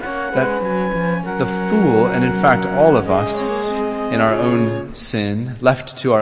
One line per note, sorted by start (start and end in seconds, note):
0.00 0.32 A#3
0.00 3.36 C#4
0.00 0.30 C#5
0.00 0.61 F#5
0.30 0.61 G#3
0.30 1.21 B4
0.61 0.91 F#3
0.61 1.23 G#5
0.92 1.23 F3
1.24 3.05 F#3
1.24 3.05 A#4
1.24 3.04 F#5
3.04 4.26 G#3
3.04 4.87 G#4
3.04 3.34 D#5
3.34 3.48 C4
3.34 3.64 C#5
3.48 3.63 A#3
3.64 4.26 C4
3.64 4.24 D#5
4.26 4.89 C#3
4.26 4.87 F4
4.26 4.86 C#5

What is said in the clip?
that the fool, and in fact all of us in our own sin, left to our